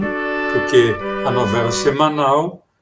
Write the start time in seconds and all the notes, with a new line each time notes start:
0.00 D4 F#4 A4 D5
0.99 G3 G4 B4
1.48 F#4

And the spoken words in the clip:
né? Porque a novela semanal